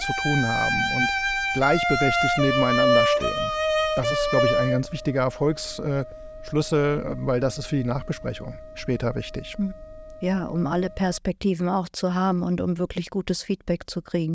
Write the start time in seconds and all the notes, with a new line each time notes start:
0.00 G5
1.61 F5
2.38 D5
3.20 D#5
4.03 D5
4.81 D#5